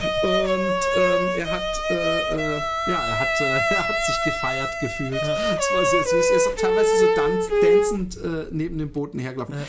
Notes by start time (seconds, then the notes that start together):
0.00 D#5
0.45 C#5
1.44 D#5
2.37 E5
5.12 D#5
5.58 C#5
6.05 B4
6.56 A4
7.48 G#4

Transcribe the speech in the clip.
Und ähm, er hat äh, äh, ja er hat äh, er hat sich gefeiert gefühlt. Es war sehr süß. Er ist auch teilweise so danz, dancend äh, neben den Booten hergelaufen.